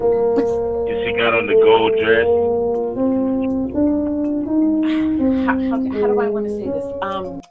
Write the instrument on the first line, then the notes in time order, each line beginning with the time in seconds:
tuba
0.00 A#3
1.47 A3
2.21 A#3
2.95 C4
3.74 D4
4.45 D#4
5.19 C4
5.93 G#3
6.65 C#4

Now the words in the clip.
but she got on the gold dress. How, how, how do I want to say this? Um,